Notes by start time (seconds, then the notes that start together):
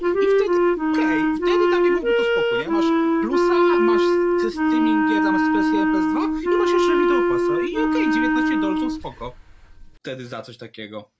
0.00 F4
0.13 G4
0.45 F4
0.76 D#4
1.38 F4
2.02 A#4
2.65 E4
3.28 F4
4.53 D#4
6.42 F4
7.71 D#4